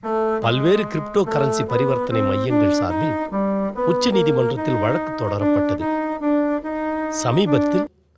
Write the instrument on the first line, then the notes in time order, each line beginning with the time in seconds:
bassoon
0.03 A3
0.40 G#3
1.25 A3
1.67 B3
2.09 C4
2.48 D4
2.88 D#4
3.31 G3
3.74 B3
4.11 A#3
4.55 D#4
5.38 D4
5.78 D#4
6.20 D4
6.62 D#4
7.45 D4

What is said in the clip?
பல்வேறு கிரிப்டோ கரன்சி பரிவர்த்தனை மையங்கள் சார்பில் உச்சநீதிமன்றத்தில் வழக்கு தொடரப்பட்டது. சமீபத்தில்